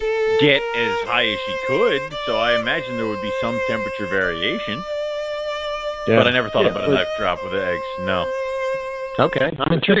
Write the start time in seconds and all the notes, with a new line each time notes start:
0.00 A4
0.54 A#4
1.05 C5
2.11 D5
2.62 C5
4.21 D5
6.32 D#5
7.35 C5